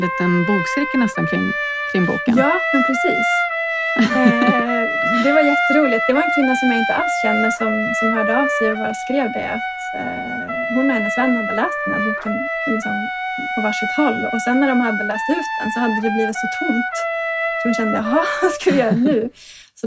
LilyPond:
\new Staff \with { instrumentName = "trumpet" } { \time 4/4 \tempo 4 = 103 c''2 d''2 | e''4 f''4 e''4 d''4 | e''4 f''4 e''8 f''8 g''4 | f''4 e''4 d''4 fis''4~ |
fis''2 e''2 | d''4 e''4 fis''2~ | fis''2 a''4. g''8 | fis''4 e''2 d''4 | }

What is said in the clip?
liten bokcirkel nästan kring, kring boken. Ja, men precis. eh, det var jätteroligt. Det var en kvinna som jag inte alls känner som, som hörde av sig och bara skrev det att eh, hon och hennes vän hade läst den här boken liksom, på varsitt håll och sen när de hade läst ut den så hade det blivit så tomt så de kände, jaha, vad ska vi göra nu? Så